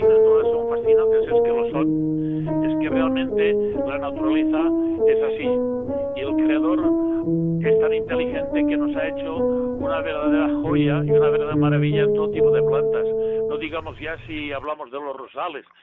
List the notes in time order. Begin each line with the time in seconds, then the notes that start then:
0.00 A3
0.42 A#3
0.83 A3
1.30 A#3
1.71 D#3
2.46 D#4
2.90 C4
3.29 G#3
3.74 C#4
4.16 D#4
4.57 E4
4.98 A3
5.42 B3
5.87 C#4
6.27 D#4
6.81 E4
7.23 E3
7.63 A3
8.09 B3
8.31 C#4
8.50 D4
8.92 C#4
9.35 B3
9.79 C#4
10.22 D4
10.65 D3
11.07 A3
11.50 D3
11.90 G#3
12.35 A3